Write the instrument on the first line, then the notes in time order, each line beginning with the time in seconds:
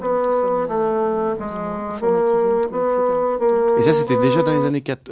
bassoon
0.00 B3
0.68 A3
1.39 G#3
2.00 A#3
2.71 B3
3.39 A#3
4.06 B3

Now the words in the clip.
Donc tout ça on a, on a vraiment informatisé. On trouvait que c'était important. Et ça c'était déjà dans les années 4...